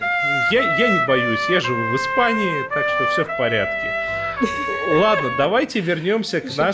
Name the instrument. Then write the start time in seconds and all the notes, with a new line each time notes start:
trumpet
0.00 F5
0.57 E5
1.07 D5
1.63 C5
2.70 D5
3.28 E5
4.36 C#5